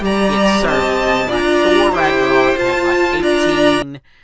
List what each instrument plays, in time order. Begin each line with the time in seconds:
0.00 cello G3, viola G4, violin D5 A#5
0.61 cello C4, violin D#5 A5
1.28 cello D4, viola F4, violin D5 A#5
1.90 cello E4, viola G4, violin C5 G5
2.56 viola F4, cello F4, violin A5
3.22 cello D4, violin D5 A#5